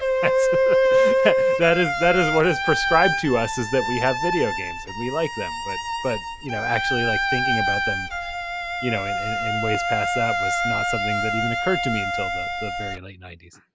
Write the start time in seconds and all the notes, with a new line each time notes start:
0.00 C5
1.61 F5
2.43 G5
3.24 A5
4.87 A#5
6.48 G5
8.10 F5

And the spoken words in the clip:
that's that is that is what is prescribed to us is that we have video games and we like them but but you know actually like thinking about them you know in, in, in ways past that was not something that even occurred to me until the the very late 90s